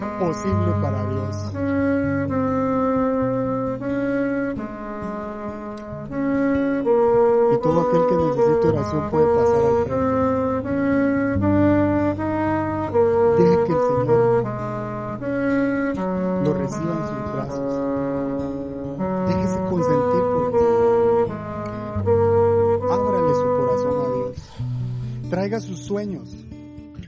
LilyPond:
\new Staff \with { instrumentName = "bassoon" } { \time 4/4 \tempo 4 = 79 gis2 cis'4 c'4~ | c'4 cis'4 gis2 | cis'4 ais4 b4 ais8 gis8 | ais4 c'4 cis'4 d'4 |
dis'4 ais4 b8 ais8 gis4 | cis'4 fis4 gis4 cis4~ | cis4 fis4 b4 ais4 | gis4 ais4 b2 | }